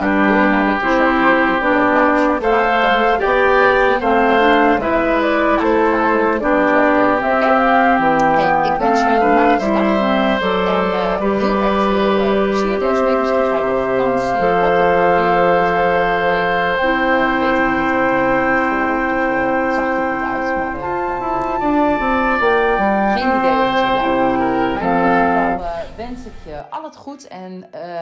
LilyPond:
<<
  \new Staff \with { instrumentName = "flute" } { \time 4/4 \tempo 4 = 75 b'4 c''4 d''4 f''4 | g''4 f''4 e''8 d''8 c''4 | d''4 e''8 f''8 g''4 f''4 | e''4 d''2. |
e''4. f''2~ f''8~ | f''4 g''2.~ | g''2 a''2 | g''2. f''4 | }
  \new Staff \with { instrumentName = "oboe" } { \time 4/4 g'2. c''4 | d''4 c''4 b'4 a'4 | g'2. a'8 b'8 | c''2 b'2 |
c''1~ | c''1~ | c''2. d''4~ | d''4 c''4. ais'8 a'4 | }
  \new Staff \with { instrumentName = "clarinet" } { \time 4/4 d'4 e'4 d'4 a'4 | g'4 c'8 d'8 e'2 | d'4 c'4. b8 c'8 d'8 | e'8 c'8 a'4 g'2~ |
g'2 a'2~ | a'4 e'2.~ | e'2 f'2~ | f'2 e'4 c'4 | }
  \new Staff \with { instrumentName = "bassoon" } { \time 4/4 g4 c'4 b4 a4 | b4 a4 gis4 a4 | b4 c'4 e4 a4 | g4 fis4 g2 |
c'4 c4 f2~ | f4 c'2.~ | c'2 f'8 e'8 d'8 c'8 | ais8 g8 c'4 c4 f4 | }
>>